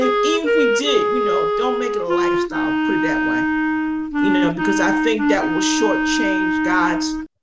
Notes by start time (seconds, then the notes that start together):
0.00 G#4
0.43 A#4
0.83 G#4
2.06 F4
2.49 D#4
4.11 D4
4.55 D#4
5.16 D4
5.37 D#4